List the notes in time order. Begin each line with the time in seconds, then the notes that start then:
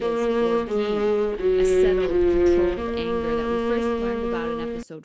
0.00 A#3
0.67 G#3
1.39 F#3
2.09 F3
2.77 A#3